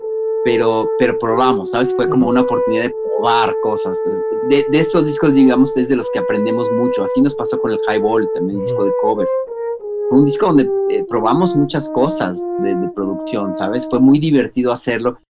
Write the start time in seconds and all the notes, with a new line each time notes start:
0.00 A4
1.28 G4
1.59 F#4
2.21 B4
2.86 A4
6.00 B4
7.26 A4
8.53 B4
9.15 C5
9.47 A#4
9.80 G#4
10.44 G4
11.07 F4
11.70 D#4
12.32 F4
12.93 D#4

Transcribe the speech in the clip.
pero, pero probamos, ¿sabes? Fue como una oportunidad de probar cosas. De, de, estos discos, digamos, desde los que aprendemos mucho. Así nos pasó con el Highball, también el disco de covers. Fue un disco donde eh, probamos muchas cosas de, de, producción, ¿sabes? Fue muy divertido hacerlo.